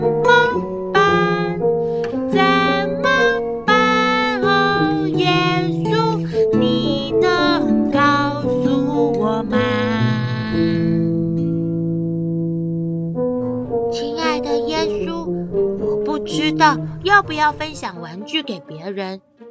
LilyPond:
\new Staff \with { instrumentName = "tuba" } { \time 4/4 \tempo 4 = 114 ais4 fis4 f4 ais4 | c'4 cis'4 ais4 b4~ | b4 dis4 e2 | a8 b8 cis'8 a8 d'4 cis'4 |
b4 ais4 b4 b,4 | e1~ | e4 b4 ais4 b8 ais8 | gis8 fis8 f8 g8 gis4 dis4 | }